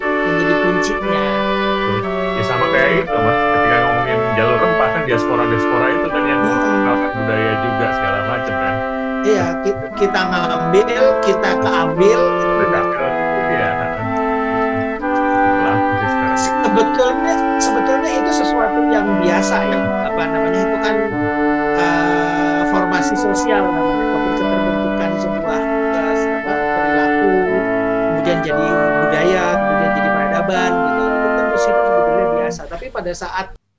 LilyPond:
<<
  \new Staff \with { instrumentName = "flute" } { \time 4/4 \tempo 4 = 59 d''2 e''4 f''4 | e''4 d''2 e''4~ | e''2~ e''16 b'8 c''4 d''16~ | d''8. e''2 g''4 a''16~ |
a''8. g''4 fis''4 e''4~ e''16~ | e''8. fis''2.~ fis''16 | e''2 fis''4 e''4 | d''2 f''8 dis''8 d''4 | }
  \new Staff \with { instrumentName = "oboe" } { \time 4/4 a'4 b'4 cis''4 d''4 | cis''4 a'4 g'2~ | g'4.~ g'16 e'2 a'16~ | a'8. gis'4 a'4 g'4~ g'16~ |
g'8. a'2 b'4 a'16~ | a'2. b'4~ | b'4 a'2~ a'8. g'16 | fis'4 g'4 f'2 | }
  \new Staff \with { instrumentName = "clarinet" } { \time 4/4 fis'4 g'2 a'4~ | a'4 f'4 d'4 c'4~ | c'4.~ c'16 b4 a8 c'8 f'16~ | f'8. b4 c'4 d'4 c'16~ |
c'16 d'8 e'4. d'4 cis'16 b16 cis'16~ | cis'8. d'2.~ d'16~ | d'4 cis'4 d'4 cis'4 | a4 ais4 c'4 ais4 | }
  \new Staff \with { instrumentName = "bassoon" } { \time 4/4 d'4 g4 fis8 e8 d4 | a4 d'4 b4 c'4~ | c'4.~ c'16 gis4 a4 f16~ | f8. e4 a4 b4 c'16~ |
c'8. cis'4 d'4 g4 a16~ | a8. d4~ d16 d'8 cis'16 b8. a8 | g4 a4 d4 a,4 | d4 g4 a4 ais4 | }
>>